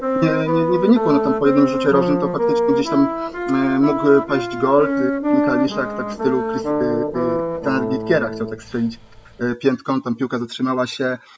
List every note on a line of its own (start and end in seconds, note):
0.00 0.44 C4
0.44 0.92 B3
0.94 1.41 A3
1.42 1.89 C4
1.89 2.37 F3
2.37 2.84 A#3
2.84 3.31 E4
3.33 3.80 F4
3.80 4.27 E4
4.27 4.74 F4
4.76 5.21 C#4
5.21 5.68 D4
5.68 6.16 G#3
6.18 6.62 A3
6.62 7.10 D3
7.13 7.60 E3
7.60 8.56 A2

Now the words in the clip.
nie, nie, nie wynikło. No tam po jednym rzucie rożnym to faktycznie gdzieś tam e, mógł paść gol. Nika Liszak tak w stylu Christiana e, Gitkiera chciał tak strzelić E, piętką, tam piłka zatrzymała się